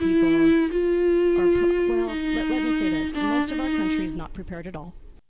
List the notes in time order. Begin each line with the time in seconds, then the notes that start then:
0.00 E4
0.70 F4
2.07 D#4
3.14 D4
3.47 D#4